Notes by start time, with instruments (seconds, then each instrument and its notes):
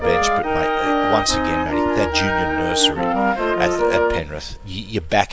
0.00 bassoon A#3, clarinet G#4, oboe D5, flute F5
0.20 bassoon G#3
0.41 bassoon D#4, clarinet A#4, oboe D#5, flute G5
0.83 bassoon D4
1.26 bassoon C4, clarinet D#4, flute G#5
1.66 bassoon D4, clarinet F4, oboe A#4, flute A#5
1.89 flute G#5
2.10 clarinet D#4, bassoon D#4, flute G5
2.53 bassoon D#3
2.74 clarinet D4
2.94 bassoon F3, clarinet C4, oboe A4, flute F5
3.13 bassoon G3, oboe A#4
3.35 bassoon A3, clarinet F4, oboe C5, flute D#5
3.55 bassoon F3, oboe A4
3.77 bassoon A#3, oboe A#4, flute D5